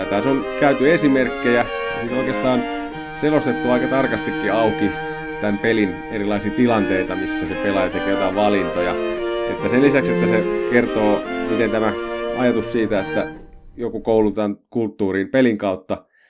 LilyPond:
<<
  \new Staff \with { instrumentName = "violin" } { \time 4/4 \tempo 4 = 144 dis''2. f''4 | g''4 gis''8 f''4. g''4~ | g''1~ | g''1 |
gis''4 g''4 gis''4 g''8 f''8 | dis''4 f''8 dis''8 d''4 c''4~ | c''2 dis''4 f''8 dis''8 | d''2. g''4 | }
  \new Staff \with { instrumentName = "violin" } { \time 4/4 ais'4 c''2 cis''4~ | cis''4 c''4 ais'2~ | ais'1~ | ais'1~ |
ais'2 c''4 d''4 | c''2 ais'2 | a'4 gis'4 g'4 f'4~ | f'2. ais'4 | }
  \new Staff \with { instrumentName = "viola" } { \time 4/4 g'2 gis'2 | ais'4 dis'4 d'4 dis'4~ | dis'1~ | dis'1 |
f'4 dis'2 d'4 | g'4 f'2 g'4 | f'2 dis'4 c'4 | ais1 | }
  \new Staff \with { instrumentName = "cello" } { \time 4/4 dis'4 c'4 gis4 cis'4 | ais4 gis4 ais4 dis4~ | dis1~ | dis2. dis'4 |
d'4 dis'4 c'4 b4 | c'8 ais8 a4 ais4 dis4 | f4 gis8 ais8 c'4 a4 | ais2 ais,4 dis4 | }
>>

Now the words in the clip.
Ja tässä on käyty esimerkkejä, ja siinä oikeastaan selostettu aika tarkastikin auki tämän pelin erilaisia tilanteita, missä se pelaaja tekee jotain valintoja. Että sen lisäksi, että se kertoo, miten tämä ajatus siitä, että joku koulutaan kulttuuriin pelin kautta,